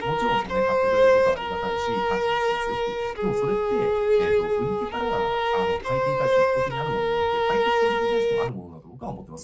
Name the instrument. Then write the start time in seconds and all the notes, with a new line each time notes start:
violin
0.00 A#4
0.49 C5
1.36 A#4
3.15 G#4
4.91 A#4
5.84 C5
6.70 A#4